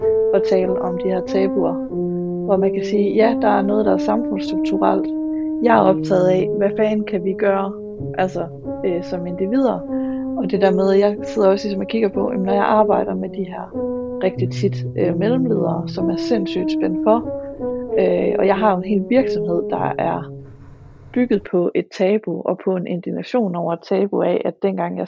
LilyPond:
\new Staff \with { instrumentName = "tuba" } { \time 4/4 \tempo 4 = 94 a4 b4 c'4 f4 | g4 c'4 d'4 dis'4~ | dis'4 dis4 gis2~ | gis8 cis4 cis'2 c'8~ |
c'8 gis4 cis'4. b8 ais8 | gis8 fis4 b4 b,4 e8~ | e4 e'4 dis'4 cis'8 b8 | a8 gis8 fis4 gis4 cis4 | }